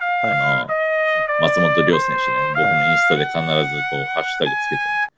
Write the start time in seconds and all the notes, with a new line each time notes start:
0.00 F5
0.68 D#5
1.27 D5
1.91 C5
2.54 F5
3.15 F#5
4.44 G#5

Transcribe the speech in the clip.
はいあの松本涼選手ね、僕のインスタで必ずこう、ハッシュタグつけてね、